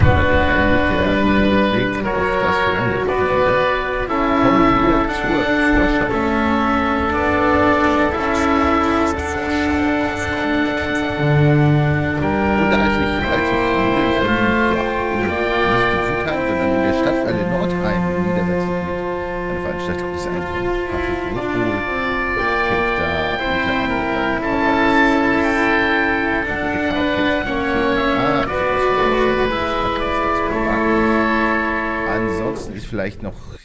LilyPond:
<<
  \new Staff \with { instrumentName = "oboe" } { \time 4/4 \tempo 4 = 59 b'2 cis''4 d''4 | e''4 fis''4 e''4 d''4 | e''4 fis''2. | g''2 f''8 g''4.~ |
g''4 a''2.~ | a''2 g''2 | a''4 g''4 fis''4. e''8 | d''4 e''8 d''8 cis''2 | }
  \new Staff \with { instrumentName = "oboe" } { \time 4/4 fis'4 b'4 ais'4 b'4 | a'1~ | a'1 | ais'4 c''2 d''4 |
c''1~ | c''4 d''2 c''8 ais'8 | a'2~ a'8 b'8 cis''4 | b'2 a'2 | }
  \new Staff \with { instrumentName = "cello" } { \time 4/4 d'2 fis'2 | e'4 d'4 cis'4 d'4 | e'4 d'2.~ | d'4 e'4 f'2 |
e'4 f'2.~ | f'2. e'4~ | e'2 d'4 cis'4 | fis'4 e'2. | }
  \new Staff \with { instrumentName = "double bass" } { \time 4/4 b4 g4 fis4 b4 | cis'4 d'4 a4 b4 | cis'4 d'2 d4 | g4 ais4 a4 ais4 |
c'4 f2. | f'8 e'8 d'8 c'8 ais4 c'4 | cis'2 d'4 ais4 | b8 a8 gis4 a2 | }
>>